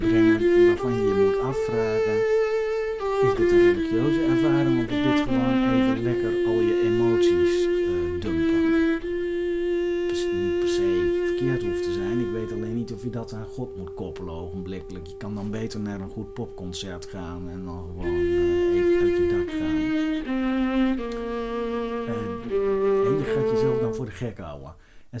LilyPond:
\new Staff \with { instrumentName = "viola" } { \time 4/4 \tempo 4 = 80 e'8 f'8 g'4 a'2 | g'8 f'8 e'4. d'8 c'4 | f'2. e'4 | f'1~ |
f'4 g'2.~ | g'1 | f'2 dis'4 c'4 | ais2 g4 a4 | }